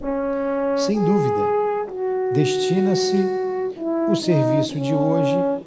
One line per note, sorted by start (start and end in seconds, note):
0.01 0.93 C#4
0.93 1.87 G#4
1.87 3.75 F#4
3.76 4.21 E4
4.21 4.67 D#4
4.69 5.62 C#4